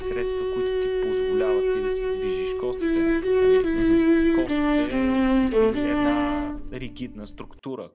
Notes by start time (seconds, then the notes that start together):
0.00 F#4
2.80 E4
3.22 F#4
3.63 E4
4.47 D4
4.90 C4
5.52 A3
5.74 D4